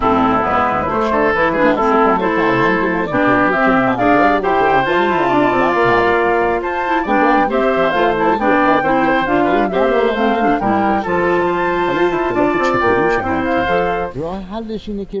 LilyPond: <<
  \new Staff \with { instrumentName = "flute" } { \time 4/4 \tempo 4 = 136 a'4 b'4 c''4 b'4 | a'4 c''2 d''4 | e''4 f''4 g''4 a''4~ | a''4 f''2 a''4 |
g''4 e''4 f''8 a''8 g''4~ | g''4 f''4 e''4 f''4 | g''4 a''2.~ | a''4 g''4. f''4. | }
  \new Staff \with { instrumentName = "oboe" } { \time 4/4 e'2~ e'8 a'4 gis'8 | e'4 a'2 g'4~ | g'4 d''4 c''2 | d''2. c''4 |
d''4 c''2 d''4 | c''4. b'8 c''2 | ais'4 a'4 c''2 | d''2 c''2 | }
  \new Staff \with { instrumentName = "clarinet" } { \time 4/4 c'4 b4 a4 e'8 d'8 | c'4 e'2 d'4 | c'4 gis'4 g'4 f'4~ | f'2.~ f'8 e'8 |
d'4 g'4 f'8 e'8 d'4 | e'4 f'4 g'4 c'8 d'8 | e'4 f'2.~ | f'2 e'4 a'4 | }
  \new Staff \with { instrumentName = "bassoon" } { \time 4/4 a4 gis4 a8 d8 e4 | a2. b4 | c'4 d'4 e'4 f'8 e'8 | d'8 c'8 ais2 f'4 |
b4 c'4 a4 b4 | c'4 d'4 c'8 ais8 a4 | g4 f2 f'8 e'8 | d'8 c'8 ais4 c'4 f4 | }
>>